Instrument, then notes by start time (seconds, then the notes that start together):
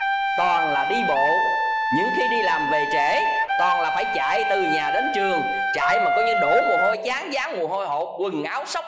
trumpet
0.00 G5
1.14 A5
3.48 G5
5.80 F5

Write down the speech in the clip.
Toàn là đi bộ. Những khi đi làm về trễ, toàn là phải chạy từ nhà đến trường. Chạy mà coi như đổ mồ hôi, chán dán mồ hôi, hột, quần áo xốc